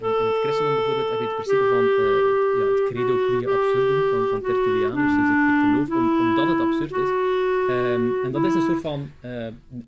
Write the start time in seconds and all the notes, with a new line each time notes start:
0.00 A4
1.46 G4
2.92 F#4
3.44 G4
4.41 F#4
4.92 D4
5.87 E4
6.90 F#4
8.31 E4